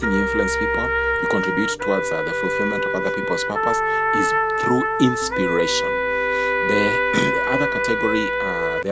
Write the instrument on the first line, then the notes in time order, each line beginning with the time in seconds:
trumpet
0.02 A#4
1.79 B4
3.54 A4
5.30 B4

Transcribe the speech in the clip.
thing you influence people you contribute towards uh, the fulfillment of other people's purpose is through inspiration. The, the other category uh, the